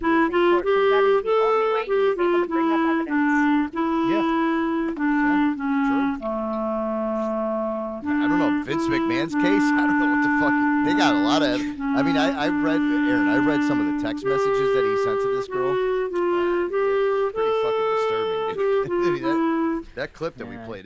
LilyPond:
\new Staff \with { instrumentName = "clarinet" } { \time 4/4 \tempo 4 = 97 e'8 f'8 g'4 a'4 g'8 f'8 | e'4 d'4 e'2 | d'4 cis'4 a2~ | a4 d'4 e'4 d'4~ |
d'2. cis'4 | d'2. g'4~ | g'4 fis'4 f'4 g'4 | a'2 g'8 f'8 e'4 | }